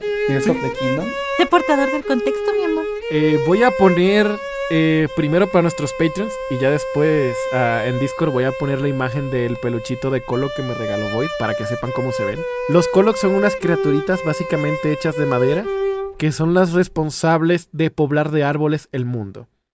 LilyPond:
\new Staff \with { instrumentName = "violin" } { \time 4/4 \tempo 4 = 119 gis'4 ais'8 c''8 cis''4 c''4 | gis'2 ais'4 c''4 | cis''2 c''2~ | c''1~ |
c''1~ | c''8 d''2. c''8~ | c''8 b'4. c''4 g'4 | c''2 b'4 g'4 | }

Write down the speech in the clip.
Tears Sí. of the Kingdom. Sé portador del contexto, mi amor. Eh, voy a poner eh, primero para nuestros patrons y ya después ah, en Discord voy a poner la imagen del peluchito de Colo que me regaló Void para que sepan cómo se ven. Los Colox son unas criaturitas básicamente hechas de madera que son las responsables de poblar de árboles el mundo.